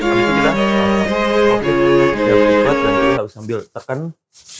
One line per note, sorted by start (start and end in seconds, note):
0.00 0.51 G#3
0.00 0.27 F4
0.00 1.06 C#5
0.00 0.54 F5
0.27 0.54 C#4
0.51 1.04 G3
0.51 1.09 A#4
0.51 1.61 D#5
1.06 1.60 G#3
1.06 1.63 G#4
1.06 1.60 C5
1.60 2.12 C#3
1.60 2.13 F4
1.60 2.94 G#4
1.60 2.16 C#5
2.12 2.65 G#3
2.12 2.65 D#4
2.12 2.66 C5
2.65 3.17 A#3
2.65 3.17 C#4
2.65 3.17 C#5
2.95 3.17 G4